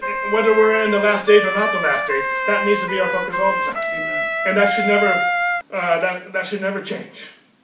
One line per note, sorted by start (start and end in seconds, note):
0.01 1.26 C5
1.26 2.09 D5
2.09 2.87 C5
2.87 3.29 B4
3.32 3.73 C5
3.74 4.57 E5
4.57 5.61 F5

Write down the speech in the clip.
whether we're in the last days or not the last days, that needs to be our focus all the time. Amen. And that should never, uh, that that should never change.